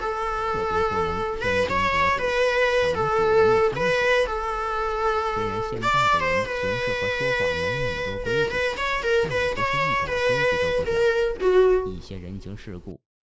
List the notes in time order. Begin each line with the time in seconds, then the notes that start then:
0.00 A4
1.41 B4
1.69 C#5
2.18 B4
2.94 A4
3.75 B4
4.26 A4
5.82 D5
6.20 C5
6.45 B4
8.25 A#4
8.50 B4
8.76 C#5
9.03 A#4
9.30 B4
9.56 C#5
10.07 B4
10.85 A#4
11.40 F#4